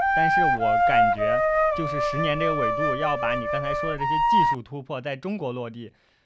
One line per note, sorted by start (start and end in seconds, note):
0.00 0.57 G5
0.59 1.15 F5
1.17 1.71 D#5
1.71 3.98 D5
3.98 4.54 A#5